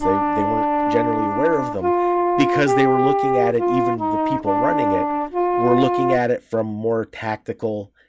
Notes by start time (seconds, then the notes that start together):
0.00 D4
1.79 F4
2.63 G4
3.55 F4
3.96 D#4
4.41 D4
5.29 F4